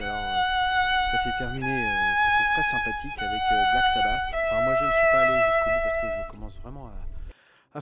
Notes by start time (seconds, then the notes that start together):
0.00 F#5
1.61 G#5
3.17 F#5
4.32 E5